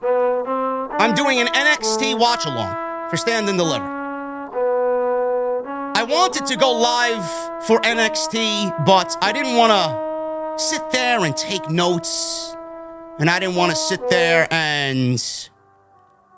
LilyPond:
\new Staff \with { instrumentName = "trombone" } { \time 4/4 \tempo 4 = 133 b4 c'4 d'4 e'4 | a4 e'2. | cis'2 b2~ | b8 cis'4 b8 cis'8 dis'4 e'8~ |
e'4. dis'4 e'4.~ | e'8 dis'2.~ dis'8~ | dis'2 e'2~ | e'2 dis'4 b4 | }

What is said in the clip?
I'm doing an NXT watch along for Stand and Deliver. I wanted to go live for NXT, but I didn't want to sit there and take notes. And I didn't want to sit there and